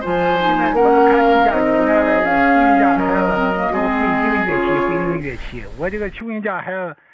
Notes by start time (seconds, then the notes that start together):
0.00 F3 F4 C5 G#5
0.39 D#4
0.72 A#3 C#4 A#4 F#5
1.15 F5
1.49 C4 D#4 D#5
1.87 G#4
2.23 C#4 F5
2.95 F#3 A#4 D#5
3.33 C4
3.55 A#3
3.71 G#3 C4 G#4
4.46 C#3 F4 C#5